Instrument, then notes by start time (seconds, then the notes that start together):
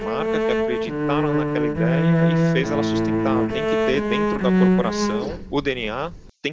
cello
0.00 A3
0.87 D3
1.75 E3
2.62 A2
3.49 A3
3.95 G#3
4.40 F#3
4.84 G#3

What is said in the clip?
marca, que acreditaram naquela ideia e fez ela sustentável. Tem que ter dentro da corporação o DNA tem